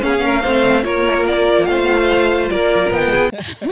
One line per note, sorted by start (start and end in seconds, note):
0.00 0.41 C#4
0.00 0.42 C#4
0.00 0.24 G#4
0.00 0.84 F5
0.24 0.41 A#4
0.41 0.84 A3
0.41 0.82 C4
0.41 0.82 C5
0.82 1.67 A#3
0.82 3.30 F4
0.82 1.68 A#4
0.82 1.25 C#5
1.27 1.65 D5
1.65 2.50 A3
1.65 2.52 C5
1.65 2.48 F5
2.50 2.90 A#3
2.50 3.11 A#4
2.50 2.91 D5
2.90 3.30 B3
2.90 3.30 G5
3.11 3.30 G#4